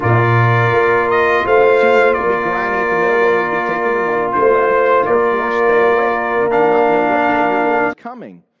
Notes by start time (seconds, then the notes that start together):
0.00 A#2 F4 A#4 D5
0.71 A#3
1.10 D#5
1.45 A3 C5 F5
2.13 A#3 A#4 D5
4.32 A3 C5
5.05 A#3 A#4 D5
6.50 D4 F5